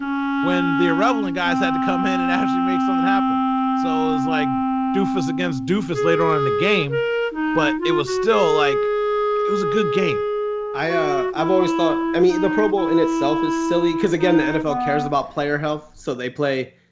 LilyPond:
\new Staff \with { instrumentName = "clarinet" } { \time 4/4 \tempo 4 = 127 cis'2. c'4~ | c'1~ | c'1~ | c'8 gis'2 ais'4 dis'8~ |
dis'8 f'8 fis'8 gis'2~ gis'8~ | gis'2. fis'4 | e'2 dis'4 e'4~ | e'2 dis'4 b4 | }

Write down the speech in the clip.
when the irrelevant guys had to come in and actually make something happen. So it was like doofus against doofus later on in the game, but it was still like it was a good game. I uh I've always thought I mean the Pro Bowl in itself is silly because again the NFL cares about player health, so they play